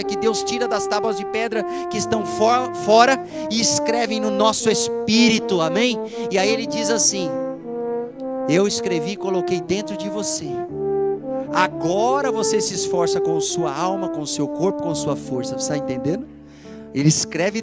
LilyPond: \new Staff \with { instrumentName = "horn" } { \time 4/4 \tempo 4 = 118 g'2. f'4~ | f'2~ f'8 dis'8 d'4 | c'4 ais4 a8 ais8 c'8 a8 | ais8 c'8 d'4 c'4 ais4 |
c'4 ais4 f'4 dis'4~ | dis'8 f'8 g'4 c'8 d'8 e'8 f'16 g'16 | a'4 g'4. f'8 e'4 | d'2 c'2 | }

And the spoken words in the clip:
é que Deus tira das tábuas de pedra que estão for, fora e escreve no nosso espírito, amém? E aí ele diz assim: Eu escrevi e coloquei dentro de você Agora você se esforça com sua alma, com seu corpo, com sua força. Você está entendendo? Ele escreve